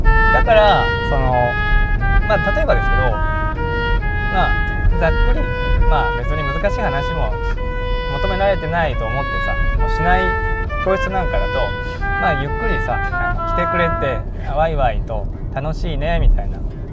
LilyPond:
\new Staff \with { instrumentName = "oboe" } { \time 4/4 \tempo 4 = 135 a'4 ais'2 gis'4~ | gis'8 g'8 gis'4 g'4 dis'4 | ais'4 gis'2 ais'4 | b'4 ais'4 cis''4 b'4~ |
b'8 ais'8 b'2. | cis''2 a'2 | d''8 c''8 b'2 g'4 | a'4 g'8 f'8 e'2 | }